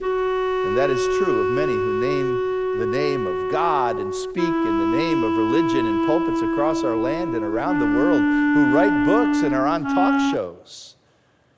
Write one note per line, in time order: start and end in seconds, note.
0.00 4.35 F#4
4.35 7.62 E4
7.63 9.81 D4
9.81 10.36 C#4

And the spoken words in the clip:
And that is true of many who name the name of God and speak in the name of religion in pulpits across our land and around the world, who write books and are on talk shows.